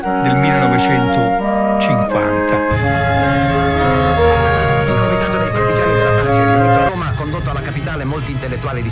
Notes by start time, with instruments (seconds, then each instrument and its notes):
0.00 bassoon F#3, clarinet C#4, oboe A#4, flute F#5
1.06 flute F5
1.38 bassoon G3, clarinet A#3, flute D#5
2.06 bassoon G#3, clarinet D#4, oboe G#4, flute C5
2.78 bassoon C#4, clarinet C#4, flute F5
3.47 clarinet G#4, oboe C#5
3.80 bassoon C4
4.15 bassoon A#3, clarinet A#4
4.49 bassoon G#3
4.84 bassoon F#3, flute D#5
5.51 bassoon G#3, clarinet G#4, oboe C5
6.22 bassoon C#4, oboe C#5, flute F5
6.58 oboe C5